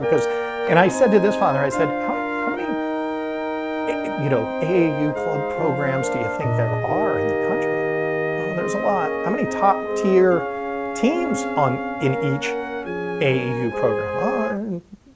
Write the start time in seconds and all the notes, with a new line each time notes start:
0.00 A#3 A#4 D5 G5
0.83 C4 D#4 C5 G#5
1.69 D4 F4 F5
2.12 A#4
2.55 D#4 G5
3.85 D4
4.27 C4 C5
4.71 A#3
5.13 G#3 F5
5.56 F3 D4
5.79 C4
5.97 A#3 D4
6.40 A#2 A#4 D#5
6.66 G#4
6.84 D#3 A#3 G4
8.55 G#3 C4 G#4
8.97 A#3 C#4
9.41 C4 D#4
9.85 G#3 C4
10.28 C#4 F5
11.13 C4
11.99 A#3 A#4
12.41 F#5
12.84 F3 G#4 G#5
13.28 F#3 A#4
13.70 G#3 G#4 C5